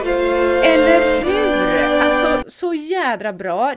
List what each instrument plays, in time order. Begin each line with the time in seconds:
0.00 cello A3, viola F4, violin C5 F5
0.66 viola D#4
1.22 cello B3, viola D4, violin D5 G5